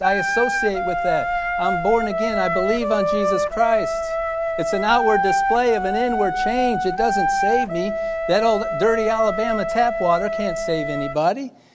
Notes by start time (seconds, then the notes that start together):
0.01 G5
0.73 F5
2.09 E5
2.79 D5
3.50 E5
4.87 G5
5.59 F#5
6.96 G5
7.67 E5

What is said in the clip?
I associate with that. I'm born again. I believe on Jesus Christ. It's an outward display of an inward change. It doesn't save me. That old dirty Alabama tap water can't save anybody.